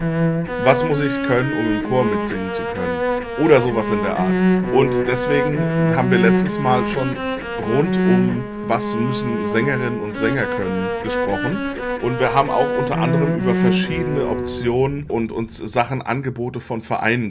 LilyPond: \new Staff \with { instrumentName = "cello" } { \time 4/4 \tempo 4 = 130 e4 b4 cis'4 dis'4 | gis4 ais4 b4 ais4 | gis4 fis4 b,4 b4 | e4 fis4 gis4 cis'8 c'8 |
ais8 gis8 fis4 gis2~ | gis2 cis'8 b8 ais4 | b8 d'8 cis'8 b8 ais4 b4 | e4 fis4 b,2 | }